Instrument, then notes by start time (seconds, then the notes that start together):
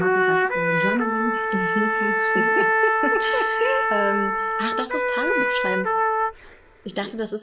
trumpet
0.00 F#4
0.49 B4
0.99 A4
4.89 B4
5.85 A4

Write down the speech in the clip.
heute sagt, äh, Journaling. ähm, Ach, das ist Tagebuch schreiben. Ich dachte, das ist